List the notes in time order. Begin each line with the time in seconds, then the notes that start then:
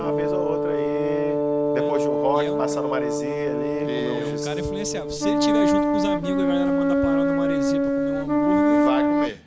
0.00 D3
5.19 D4
6.21 C#4
8.26 D4